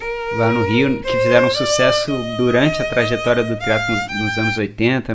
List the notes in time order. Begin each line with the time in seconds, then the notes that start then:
0.00 A#4
1.03 C5
1.54 D5
2.07 D#5
3.59 F5
4.08 G5